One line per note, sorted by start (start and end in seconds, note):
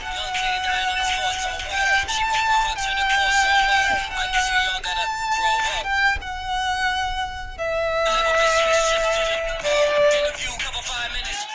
0.00 1.71 F#5
1.71 2.05 G5
2.07 2.75 A5
2.75 4.10 G5
4.10 4.79 F#5
4.83 5.83 A5
5.83 6.18 G5
6.21 7.57 F#5
7.57 9.63 E5
9.63 10.32 D5